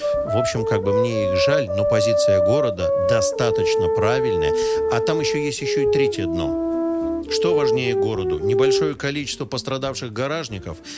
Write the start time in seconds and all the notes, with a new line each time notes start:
0.00 D5
0.27 E5
0.55 A4
0.83 B4
1.09 C#5
1.67 D5
2.78 C#5
3.32 A4
5.58 G#4
6.13 E4
7.26 A4
7.82 G4
8.12 F#4
8.39 G4